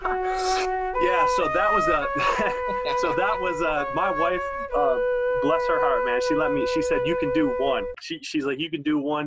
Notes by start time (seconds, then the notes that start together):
0.01 F#4
0.94 B4
1.40 D#5
2.00 C#5
2.34 B4
3.75 C#5
4.69 B4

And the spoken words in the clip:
yeah so that was a so that was uh my wife uh bless her heart man. She let me she said you can do one. She, she's like you can do one.